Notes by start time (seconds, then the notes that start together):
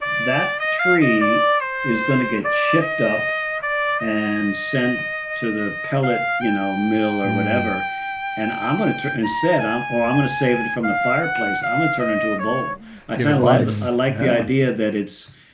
0.00 D5
0.59 D#5
0.78 F5
1.01 D#5
1.20 D5
1.60 C5
2.43 D5
2.80 D#5
3.62 D5
3.99 D#5
6.02 F5
6.40 G5
9.22 A#5
9.59 G#5
10.82 F5
11.22 F#5
11.62 F5
11.99 D#5
12.38 C#5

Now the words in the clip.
that tree is going to get chipped up and sent to the pellet, you know, mill or mm. whatever. And I'm going to turn instead, I'm, or I'm going to save it from the fireplace. I'm going to turn it into a bowl. I kind of like. I like the idea that it's,